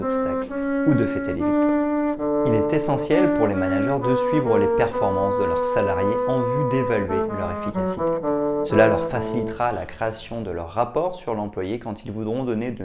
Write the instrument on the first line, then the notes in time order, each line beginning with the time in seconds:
bassoon
0.00 C4
0.49 C#4
1.38 D4
2.17 D3
3.09 D4
3.51 C#4
4.00 B3
4.44 A#3
4.91 B3
7.07 A3
7.27 G#3
7.73 F#3
7.96 E3
8.21 D3
8.69 E3
9.10 A2